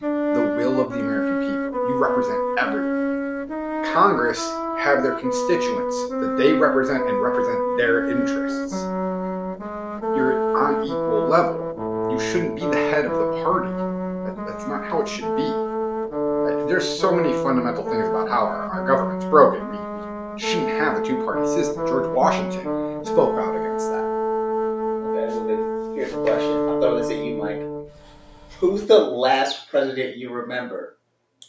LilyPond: \new Staff \with { instrumentName = "bassoon" } { \time 4/4 \tempo 4 = 69 d'4 cis'4 b4 cis'4 | dis'4 e'4 b4 c'4 | b4 cis'4 fis4 gis8 a8~ | a8 e4 a,4 d8 e8 fis8~ |
fis8 gis4 a4 d4 e8~ | e8 a8 gis8 fis4 gis4 a8~ | a8 d8 e8 fis8 d8 a4.~ | a2 d2 | }